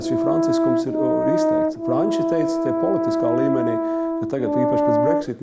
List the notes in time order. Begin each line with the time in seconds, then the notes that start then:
0.00 E4
0.85 D#4
1.74 E4
4.37 D4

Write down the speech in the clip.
šis franciskums ir izteikts. Franči teica, ka politiskā līmenī ka tagad, īpaši pēc Brexit,